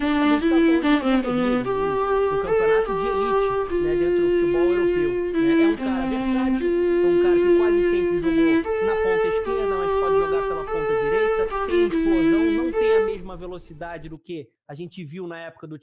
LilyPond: \new Staff \with { instrumentName = "viola" } { \time 4/4 \tempo 4 = 146 d'4 e'4 d'8 c'8 b4 | g'2 a'4 g'4~ | g'4 f'2.~ | f'4 e'4 c'2 |
f'1 | e'4 a'2 g'4~ | g'2 a'2 | g'8 f'8 e'2 a'4 | }